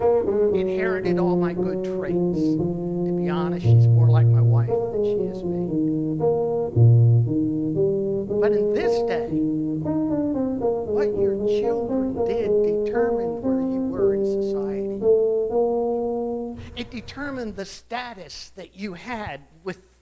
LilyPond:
\new Staff \with { instrumentName = "tuba" } { \time 4/4 \tempo 4 = 116 ais8 gis8 fis4 f4 fis4 | f8 dis8 f2 ais,4~ | ais,4 ais8 gis8 fis8 f8 dis4 | ais4 ais,4 dis4 g4 |
gis4 ais4 dis4 dis'8 d'8 | c'8 ais8 gis8 g8 gis8 ais8 c'8 ais8 | gis4 ais4 c'4 g4~ | g4 a4 ais2 | }